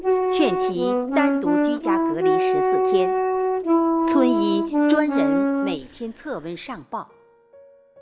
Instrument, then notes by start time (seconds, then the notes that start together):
saxophone
0.00 F#4
0.74 B3
1.08 C#4
1.42 D4
1.80 E4
2.17 F#4
3.61 E4
4.69 D4
5.05 C#4